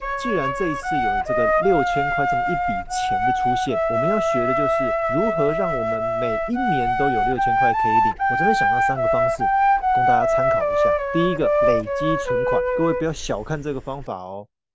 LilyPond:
\new Staff \with { instrumentName = "flute" } { \time 4/4 \tempo 4 = 147 cis''2 fis''4 dis''4 | f''2. fis''4~ | fis''4 e''2.~ | e''1 |
fis''2 g''4 a''4 | g''2 e''4 g''4 | fis''4 e''4 d''4 cis''4 | d''4 cis''4 b'2 | }